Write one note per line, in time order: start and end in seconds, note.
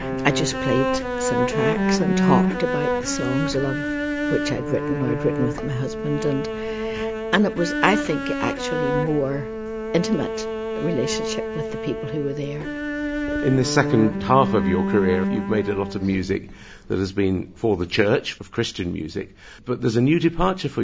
0.00 0.50 C3
0.52 1.01 C4
1.01 1.50 B3
1.50 1.76 A3
1.76 1.98 G3
1.98 2.49 F#3
2.53 3.03 B3
3.03 3.54 C#4
3.55 4.54 D4
4.54 5.55 D3
5.56 7.56 A3
7.56 8.07 D4
8.08 8.56 C#4
8.56 9.07 B3
9.07 12.60 A3
12.63 13.60 D4
13.60 14.11 D3
14.11 16.12 G3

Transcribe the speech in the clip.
I just played some tracks and talked about the songs, a lot of which I'd written or I'd written with my husband, and and it was, I think, actually more intimate relationship with the people who were there. In the second half of your career, you've made a lot of music that has been for the church, of Christian music, but there's a new departure for